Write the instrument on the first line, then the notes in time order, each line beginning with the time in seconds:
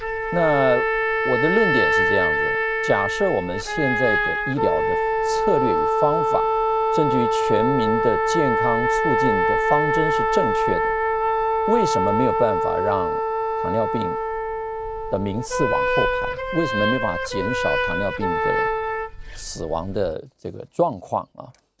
oboe
0.00 A4
3.65 G#4
4.56 A4
15.50 B4
16.36 C5
17.30 B4
18.20 A4